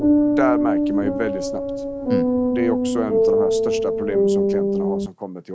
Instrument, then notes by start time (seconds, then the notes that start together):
tuba
0.00 D4
1.04 C#4
2.05 B3
3.08 A3
4.09 G3